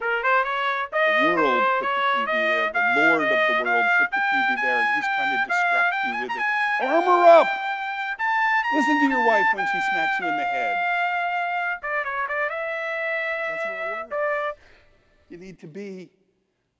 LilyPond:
\new Staff \with { instrumentName = "trumpet" } { \time 4/4 \tempo 4 = 132 ais'8 c''8 cis''4 dis''4 c''4 | cis''4 dis''4 f''4 dis''4 | f''4 g''4 gis''4 g''4 | f''4 g''8 gis''16 ais''16 gis''4 g''4~ |
g''2 a''4 ais''4 | a''4 g''4. f''4.~ | f''2 d''8 cis''8 d''8 e''8~ | e''2. d''4 | }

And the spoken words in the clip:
the world put the TV there. The Lord of the world put the TV there, and He's trying to distract you with it. Armor up! Listen to your wife when she smacks you in the head. That's how it works. You need to be